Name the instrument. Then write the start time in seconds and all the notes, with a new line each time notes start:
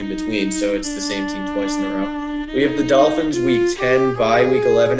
viola
0.00 D#4
0.83 D4
2.47 D#4
3.33 F4
3.78 G4
4.15 G#4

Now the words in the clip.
in between, so it's the same team twice in a row. We have the Dolphins week ten, bye week eleven,